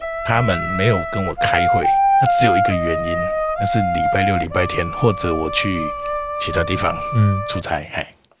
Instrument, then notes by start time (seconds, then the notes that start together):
flute
0.00 E5
1.36 F5
1.82 G5
2.25 F5
2.69 D#5
3.55 F5
4.49 D5